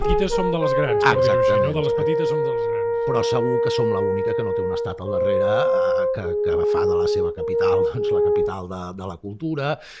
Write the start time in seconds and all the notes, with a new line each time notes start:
0.00 G#4
0.29 A#4
0.59 C5
0.86 G#4
1.12 C5
1.72 A#4
5.04 C5
6.20 G#4
7.36 A#4
7.93 G#4